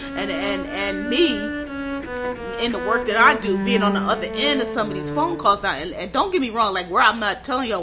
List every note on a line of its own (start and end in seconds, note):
0.00 0.66 C#4
0.66 1.67 D4
1.67 2.01 C#4
2.05 2.35 B3
2.35 2.70 A#3
2.72 3.06 B3
3.06 3.40 A3
3.41 4.10 G3
4.12 4.77 A3
4.77 5.46 D3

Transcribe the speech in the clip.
And and and me in the work that I do, being on the other end of some of these phone calls, I, and, and, don't get me wrong, like where I'm not telling y'all